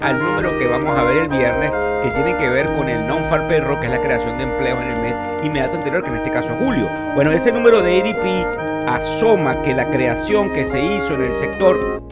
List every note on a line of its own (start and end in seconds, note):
0.00 0.41 D#3
0.00 0.19 D#4
0.00 0.22 G4
0.00 0.40 A#4
0.19 0.40 F4
0.19 0.43 G#4
0.40 0.84 D#4
0.40 0.86 G4
0.40 1.29 A#4
0.40 0.83 D#5
0.84 1.30 D4
0.84 1.29 F4
0.84 1.27 F5
1.29 1.51 C4
1.29 2.13 D#4
1.29 2.10 C5
1.29 1.72 G5
1.51 1.71 A#3
1.71 2.13 G#3
1.71 2.57 F5
2.10 2.56 A#3
2.10 2.56 D4
2.10 7.25 A#4
2.57 3.87 D#3
2.57 3.86 D#4
2.57 3.85 G5
3.85 6.01 A#3
3.85 6.00 D4
3.85 5.99 F5
6.00 8.15 D#4
6.00 6.41 D#4
6.00 7.73 G5
6.41 6.84 D#3
6.89 7.06 D#4
7.06 7.27 D4
7.27 7.49 C4
7.27 8.13 C5
7.52 7.71 A#3
7.71 8.14 G#3
7.71 8.58 F5
8.13 8.57 A#3
8.13 8.55 D4
8.13 10.27 A#4
8.55 9.85 D#3
8.55 10.69 D#4
8.55 10.29 G5
9.85 10.27 D#4
10.28 10.69 C4
10.28 11.14 G#4
10.28 10.70 D#5
10.69 11.12 C#4
10.69 11.57 C#4
10.69 11.12 F5
11.12 11.56 G3
11.12 11.56 A#4
11.12 11.98 D#5
11.56 11.99 G#3
11.56 11.99 C4
11.56 11.78 G#4
11.79 11.99 F#4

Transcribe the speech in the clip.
al número que vamos a ver el viernes que tiene que ver con el non-farm payroll, que es la creación de empleos en el mes inmediato anterior, que en este caso es julio. Bueno, ese número de ADP asoma que la creación que se hizo en el sector